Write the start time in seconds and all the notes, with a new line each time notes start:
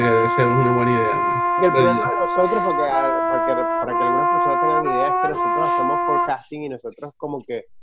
0.00 F4
2.91 E4
3.88 F4
4.84 F#4
5.33 F4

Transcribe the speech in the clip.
Esa es una buena idea, marico. El problema de nosotros, para que, para, que, algunas personas tengan idea, es que nosotros hacemos forecasting y nosotros como que